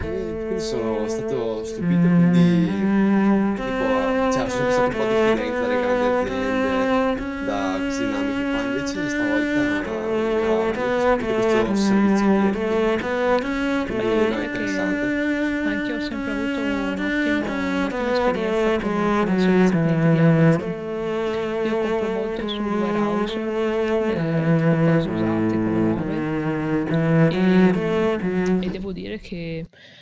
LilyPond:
\new Staff \with { instrumentName = "cello" } { \time 4/4 \tempo 4 = 67 a2 f4 g4 | c'4 b8 a8 b4 c'4 | cis'2 d'4 a4 | b8 a8 g4 a8 b8 cis'8 a8 |
d'2 cis'4 d'8 cis'8 | b8 a8 gis8 fis8 e4 a4~ | a4 gis4 a4 e4 | a,4 dis4 e8 fis8 a8 fis8 | }